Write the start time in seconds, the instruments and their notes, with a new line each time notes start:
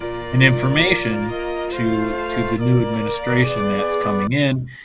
0.00 cello A#2, viola F4, flute A#4, violin D5
0.85 cello A#3
1.28 violin D#5
1.71 cello A3, flute C5, violin F5
2.56 cello A#3, flute A#4, violin D5
3.02 viola A#4
3.39 viola G#4, flute D5
3.46 cello B3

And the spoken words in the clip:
and information to to the new administration that's coming in.